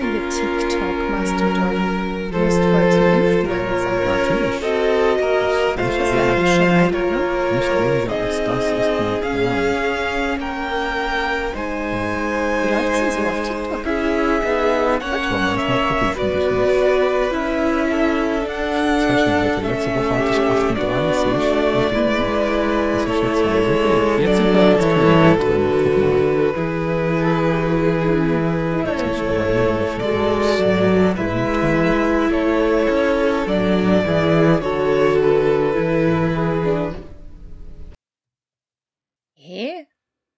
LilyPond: <<
  \new Staff \with { instrumentName = "violin" } { \time 4/4 \tempo 4 = 52 ais'2 c''4 cis''4 | dis''4 f''4 cis''4 dis''4 | f''4 g''4 gis''2 | e''4 fis''8 e''8 d''4 e''4 |
fis''4 e''4 d''2 | cis''4 d''8 cis''8 b'2~ | b'4 cis''4 d''4 e''4 | cis''4 d''4 cis''8 b'4. | }
  \new Staff \with { instrumentName = "violin" } { \time 4/4 f'4 ais'4 a'4 ais'4 | a'8 ais'8 c''4 ais'4 gis'4~ | gis'4 ais'4 c''2 | gis'4 cis''4 b'4. a'8~ |
a'4. g'8 fis'4 b'4 | a'2. gis'4~ | gis'4 a'2 b'4 | a'4. gis'8 a'4. gis'8 | }
  \new Staff \with { instrumentName = "viola" } { \time 4/4 cis'2 f'2 | fis'4 f'2 dis'4 | cis'2 dis'2 | e'8 dis'8 cis'4 fis'4 e'4 |
d'4 cis'4 d'4 e'4~ | e'4 d'8 e'8 fis'4 e'4~ | e'2 fis'4 e'4~ | e'4 d'8 e'8 fis'4 e'8. d'16 | }
  \new Staff \with { instrumentName = "cello" } { \time 4/4 ais4 fis4 f4 ais,8 cis'8 | c'8 ais8 a8 f8 ais4 c'4 | cis'4 ais4 gis2 | cis'8 b8 ais4 b4 cis'4 |
d'4 a4 b8 a8 gis4 | a8 gis8 fis8 e8 d4 e4~ | e4 a4 gis8 fis8 gis4 | a8 cis'8 fis8 e8 d4 e4 | }
>>